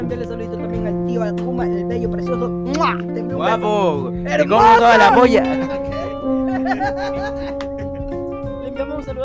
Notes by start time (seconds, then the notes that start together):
0.00 F3
4.52 A#3
5.08 C4
5.65 C#4
6.22 C4
6.76 C#4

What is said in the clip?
enviarle saludito también al tío Akuma, el bello, precioso. ¡Mua! Te envío. Guapo. ¡Hermosa! como toda la polla. Le enviamos un saludo